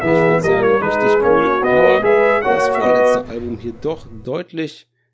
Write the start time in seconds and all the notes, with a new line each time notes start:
0.00 E3 B3 G#4 E5
0.40 G3 A#3 A#4 D#5
0.62 C#5
0.80 G#3 D#4 G#4 B4
1.19 A#3 C#4 C#5
1.41 F#4
1.61 B3 D#5
1.81 A#3
2.01 G#3 G#4 B4 E5
2.41 A#3 F#4 C#5 F#5
2.73 E5
2.81 B3 B4 D#5